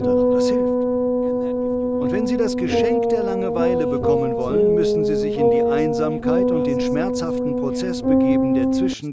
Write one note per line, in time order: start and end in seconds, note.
0.00 2.69 B3
2.70 3.57 A#3
3.57 4.01 B3
4.02 4.47 A#3
4.49 5.36 G#3
5.36 6.23 A#3
6.23 8.02 B3
8.03 8.92 C4